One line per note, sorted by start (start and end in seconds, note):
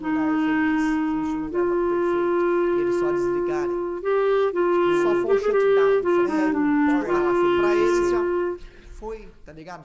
0.00 1.50 D#4
1.50 4.02 F4
4.02 4.52 G4
4.52 5.26 F4
5.26 5.39 G4
5.41 5.52 G#4
5.52 6.02 G4
6.02 6.28 F4
6.28 6.52 D#4
6.52 7.03 D4
7.05 8.56 F4